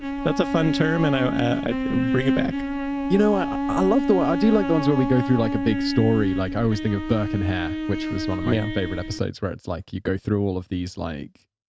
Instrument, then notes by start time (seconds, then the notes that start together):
viola
0.00 C#4
1.69 C4
2.50 C#4
6.70 D#4